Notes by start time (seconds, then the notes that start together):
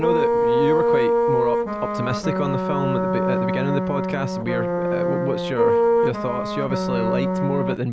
0.00 A#3
1.65 G#3
2.22 F#3
4.45 F3
5.55 A#3
6.12 G#3
6.68 F#3